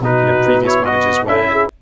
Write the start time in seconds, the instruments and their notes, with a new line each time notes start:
0.00 tuba B2, trombone D#4, horn F#4, trumpet B4
0.45 tuba B3
0.64 trombone E4, trumpet C#5
0.83 trombone F#4, horn B4, trumpet D#5
1.26 tuba C#4, trombone E4, horn A4, trumpet E5
1.51 horn G#4